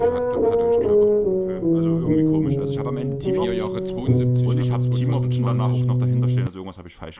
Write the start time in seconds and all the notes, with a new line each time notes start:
0.00 B3
0.42 A#3
0.83 G#3
1.23 F#3
1.61 E3
2.05 D#3
2.43 C#3
3.23 F#3
4.06 B2